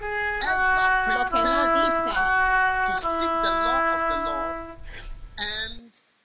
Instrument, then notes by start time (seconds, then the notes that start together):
oboe
0.00 G#4
0.45 F#4
1.30 E4
2.13 F#4
3.02 E4